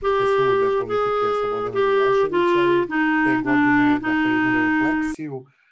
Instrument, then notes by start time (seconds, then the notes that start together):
clarinet
0.02 G4
0.86 G#4
1.72 G4
2.30 F4
2.87 D#4
3.43 D4
4.00 D#4